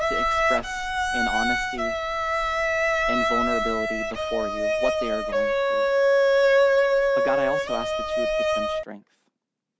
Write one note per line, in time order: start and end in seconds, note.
0.00 0.59 E5
0.63 1.78 F#5
1.78 4.13 E5
4.15 5.32 D#5
5.32 7.66 C#5
7.66 8.83 D#5